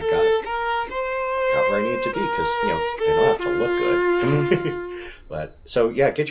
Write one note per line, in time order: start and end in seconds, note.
0.00 0.42 A4
0.45 0.87 A#4
0.90 2.13 C5
2.13 2.98 A#4
2.98 3.38 A4
3.38 5.07 F4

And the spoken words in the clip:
got got where I needed to be because you know they don't have to look good. but so yeah, get